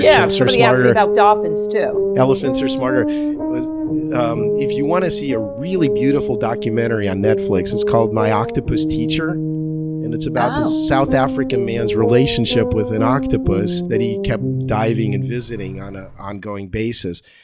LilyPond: \new Staff \with { instrumentName = "tuba" } { \time 4/4 \tempo 4 = 125 g2 gis2 | g4 c'4 d'4 dis'4 | dis4 gis2 cis'4 | gis2. g4 |
gis4 ais4 dis2~ | dis2 dis'4 c'4 | g8 gis8 ais4 b4 c'4 | f4 g4 c2 | }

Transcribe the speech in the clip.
Yeah, somebody asked me about dolphins too. Elephants are smarter. Uh, um, if you want to see a really beautiful documentary on Netflix, it's called My Octopus Teacher. And it's about oh. this South African man's relationship with an octopus that he kept diving and visiting on an ongoing basis.